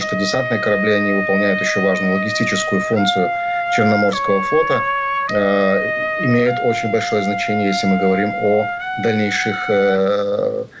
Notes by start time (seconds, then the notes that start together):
0.00 D#5
2.95 F5
4.12 C#5
5.27 D#5
6.46 F5
8.80 F#5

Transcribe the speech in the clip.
что десантные корабли, они выполняют еще важную логистическую функцию Черноморского флота, э, имеет очень большое значение, если мы говорим о дальнейших э,